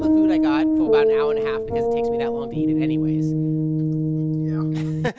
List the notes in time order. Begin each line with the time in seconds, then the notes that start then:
0.00 D#4
0.85 A3
1.69 A#3
2.52 D#3